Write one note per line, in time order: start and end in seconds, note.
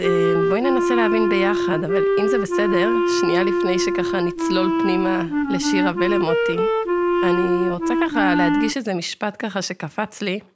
0.00 0.60 G4
0.60 1.85 F4
1.85 2.47 G4
2.47 4.35 F4
4.35 5.27 E4
5.27 5.43 D4
5.43 5.59 C#4
5.59 5.91 D4
5.93 6.25 F4
6.25 6.54 A#4
6.54 6.85 A4
6.85 7.77 F4
7.77 8.08 E4
8.09 8.72 D4